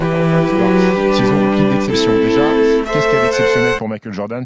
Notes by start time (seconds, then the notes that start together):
0.00 E3 E4 G4 B4
0.51 F#3
0.95 G3 D4
1.87 C4 E4 A4
1.94 A3
2.85 A4 C5 E5
3.32 F#5